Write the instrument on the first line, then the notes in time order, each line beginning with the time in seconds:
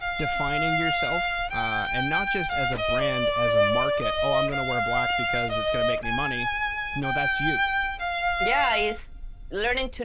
violin
0.00 F5
1.50 G5
2.49 F5
2.77 D#5
3.00 D5
4.00 D#5
4.52 F5
5.49 D#5
6.02 G#5
7.02 G5
7.98 F5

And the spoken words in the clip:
defining yourself, uh, and not just as a brand, as a market. Oh, I'm going to wear black because it's going to make me money. No, that's you. Yeah, it's learning to